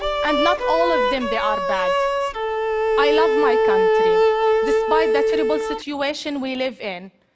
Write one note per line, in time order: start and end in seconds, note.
0.00 0.58 D5
0.59 1.16 B4
1.20 2.33 C#5
2.33 5.80 A4